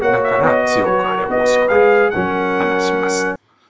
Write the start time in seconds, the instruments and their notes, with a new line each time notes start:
0.00 tuba A#3, trombone F#4, horn C#5, trumpet F#5
0.23 trumpet E5
0.41 tuba B3, trumpet D#5
0.65 horn B4
0.84 tuba F#3, trumpet C#5
1.08 horn A#4
1.27 tuba B3, horn B4, trumpet D#5
1.68 tuba G#3, trombone G#4, trumpet F5
2.10 tuba F#3, trombone C#4, horn A#4, trumpet F#5